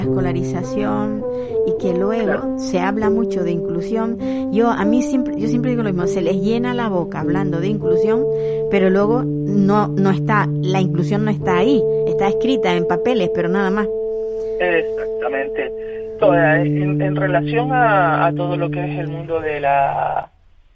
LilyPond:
\new Staff \with { instrumentName = "tuba" } { \time 4/4 \tempo 4 = 100 c4 c'4 b8 a8 b4 | c'4 g2 c'4 | d'4 d4 g2 | d4 a2 d4~ |
d2. a4~ | a1~ | a2. d4~ | d1 | }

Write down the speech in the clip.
escolarización y que luego Claro. se habla mucho de inclusión. Yo a mí siempre yo siempre digo lo mismo, se les llena la boca hablando de inclusión, pero luego no no está la inclusión no está ahí, está escrita en papeles, pero nada más. Exactamente. En, en relación a, a todo lo que es el mundo de la